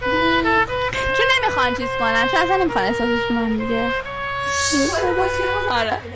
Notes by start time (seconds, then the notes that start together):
0.01 B4
0.43 A4
0.68 B4
0.93 C5
1.36 B4
1.79 C5
2.68 A#4
3.58 C5
4.04 C#5
4.96 B4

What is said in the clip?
چون نمی‌خوان چیز کنن چون اصلا نمی‌خوان احساسش رو من دیگه. آره.